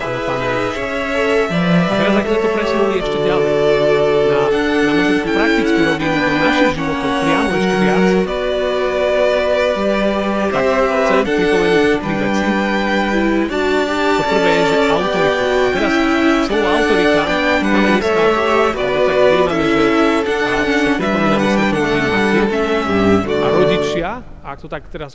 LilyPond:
<<
  \new Staff \with { instrumentName = "violin" } { \time 4/4 \tempo 4 = 80 e''1 | d''2 fis''4 g''8 fis''8 | g''4 fis''2 d''4~ | d''2 e''4 fis''4 |
g''2 a''2 | g''2 fis''4 g''8 fis''8 | e''4 d''4 e''4 fis''4 | e''8 fis''16 g''16 fis''4 e''4 d''4 | }
  \new Staff \with { instrumentName = "violin" } { \time 4/4 b'4 cis''4 d''4 cis''4 | a'1 | b'4 cis''4 ais'4 b'4~ | b'2 c''8 b'8 a'4 |
b'2 d''2~ | d''4 e''4 d''4. b'8 | cis''4 b'4 a'2 | b'4 a'4. g'8 fis'4 | }
  \new Staff \with { instrumentName = "viola" } { \time 4/4 gis'4. a'8 b'4 a'8 g'8 | fis'2 d'4 e'4 | d'4 cis'4 fis'2~ | fis'4 g'2 d'4~ |
d'4. e'8 fis'8 g'8 a'4 | g'8 fis'8 e'4 a'4 d'4 | a'8 g'8 fis'4 e'4 d'8 cis'8 | d'2 cis'4 a4 | }
  \new Staff \with { instrumentName = "cello" } { \time 4/4 e'8 dis'8 cis'4 f8 g8 a4 | d2 d'4 cis'4 | b4 ais4 fis4 b4~ | b4 g4 c'4 d'4 |
g2 d'4 cis'4 | b4 cis'4 d'4 b8 g8 | a4 b4 cis'4 d'4 | g4 a8 g8 a8 g,8 d4 | }
>>